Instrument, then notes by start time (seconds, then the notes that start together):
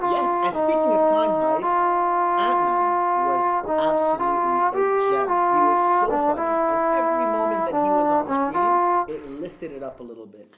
trombone
0.00 F4
0.53 D#4
1.61 F4
3.67 D#4
4.19 F4
4.74 G4
5.27 F4
6.10 D4
6.36 E4
7.71 D4
8.27 C#4
8.53 F4